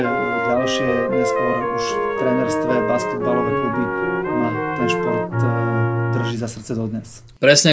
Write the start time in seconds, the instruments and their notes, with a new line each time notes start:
0.00 tuba C#4, trombone F4, trumpet F5
0.06 horn G#4
0.32 horn A#4
0.55 tuba C4, trombone G4, horn C5, trumpet D#5
0.84 tuba A#3
1.09 tuba A3, trombone F4, trumpet F5
1.35 trumpet D#5
1.60 tuba A#3, horn A#4, trumpet C#5
1.89 tuba G#3
2.15 tuba G3, trombone D#4
2.44 tuba D#3
2.67 tuba G#3, trumpet C5
2.93 tuba F#3, horn G#4
3.19 tuba F3, trombone C#4, trumpet C#5
3.47 tuba C#3
3.71 tuba F#3, horn F#4, trumpet A#4
4.01 tuba F3
4.23 tuba D#3, trombone D#4, trumpet C5
4.53 trombone F#4, horn A#4
4.76 tuba F3, trombone F4, horn A4
5.04 trombone D#4
5.30 tuba A#2, trombone C#4, horn F4, trumpet A#4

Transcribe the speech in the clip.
e, ďalšie neskôr už v trénerstve basketbalové kluby ma ten šport e, drží za srdce dodnes. Presne